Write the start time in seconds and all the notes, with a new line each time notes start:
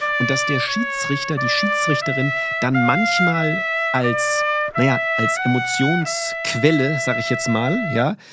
0.00 D5
0.66 C#5
1.36 D5
2.01 E5
2.73 F5
3.33 E5
4.02 D5
4.74 E5
5.36 F#5
6.05 E5